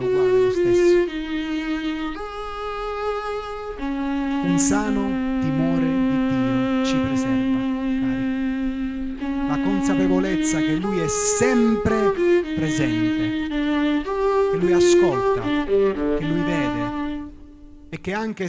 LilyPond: \new Staff \with { instrumentName = "viola" } { \time 4/4 \tempo 4 = 111 fis'4 f'4 dis'2 | gis'2. cis'4~ | cis'4 c'2.~ | c'1~ |
c'4 cis'2 dis'4 | gis'2 g'8 f'8 dis'4~ | dis'4 d'4 g'4 f'4 | g'8 d'8 g8 d8 d'2 | }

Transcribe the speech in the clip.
è uguale, lo stesso. Un sano timore di Dio ci preserva, cari la consapevolezza che Lui è sempre presente, che Lui ascolta, che Lui vede e che anche